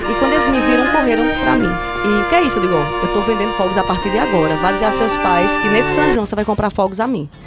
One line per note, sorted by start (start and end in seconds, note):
0.00 0.53 A#3
0.00 0.53 F4
0.00 0.55 D5
0.00 0.52 A#5
0.52 0.78 C4
0.52 0.80 D#4
0.52 1.08 D#5
0.52 1.06 G#5
0.78 1.05 D4
0.78 0.94 F4
0.96 1.62 D#4
1.07 1.60 D#4
1.07 1.35 A#4
1.07 1.59 G5
1.35 1.62 C5
1.59 4.01 A#3
1.59 4.03 F4
1.59 4.01 D5
1.59 2.66 F5
2.71 5.09 A#5
4.01 4.54 D#4
4.01 5.63 G4
4.01 4.54 C5
4.54 4.82 D4
4.54 5.88 D5
4.82 5.08 C4
5.09 5.62 D4
5.09 6.16 A5
5.62 6.16 D3
5.62 6.16 F#4
5.89 6.16 C5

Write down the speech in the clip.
E quando eles me viram, correram pra mim. E o que é isso? Eu digo, ó, eu tô vendendo fogos a partir de agora. Vá dizer aos seus pais que nesse São João você vai comprar fogos a mim.